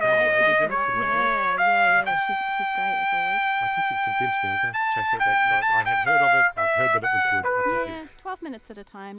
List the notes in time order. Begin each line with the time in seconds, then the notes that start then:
0.00 D#5
0.70 C#5
1.57 F5
2.05 G5
4.73 A5
5.19 G5
5.61 A5
5.85 G5
6.06 F5
6.56 E5
7.02 F#5
7.43 B4